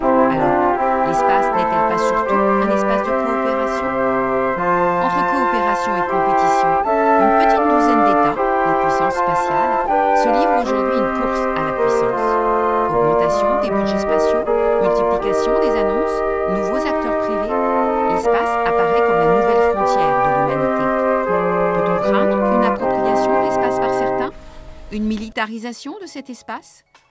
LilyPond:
<<
  \new Staff \with { instrumentName = "flute" } { \time 4/4 \tempo 4 = 79 g'2 c''4 d''4 | e''2 a''2 | g''4 a''8 g''8 f''4 g''4 | a''4 g''8 f''8 dis''2~ |
dis''4 d''4 dis''4 d''4 | dis''1 | f''2 g''4 dis''4 | d''2 c''2 | }
  \new Staff \with { instrumentName = "flute" } { \time 4/4 e'8 f'8 g'4 a'8 c''4 b'8 | c''1~ | c''4 e''4 d''4 c''4~ | c''4 b'4 c''2~ |
c''4 ais'2.~ | ais'2. a'4 | d''2. c''4~ | c''4 b'4 g'2 | }
  \new Staff \with { instrumentName = "trombone" } { \time 4/4 c'8 d'8 e'2 g'4~ | g'2 f'2 | g'4 a'2 g'4 | f'8 e'8 d'4 g'2 |
f'2 g'4 gis'8 f'8 | g'2. f'8 dis'8 | ais'2 g'2 | gis'4 g'8 f'8 dis'2 | }
  \new Staff \with { instrumentName = "bassoon" } { \time 4/4 c4 c'8 b8 a4 g4 | c'4 c4 f4 f'4 | e'4 cis'4 d'4 e'4 | f'4 g'4 c'4. ais8 |
a4 ais8 gis8 g8 dis8 ais4 | dis2 dis'4 c'4 | ais2 b4 c'4 | f4 g4 c2 | }
>>